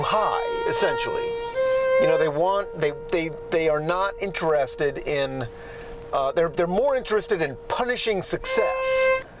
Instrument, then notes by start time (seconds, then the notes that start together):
violin
0.00 A#4
1.53 C5
2.29 A#4
8.44 C5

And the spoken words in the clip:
high, essentially. You know, they want, they, they, they are not interested in, uh, they're, they're more interested in punishing success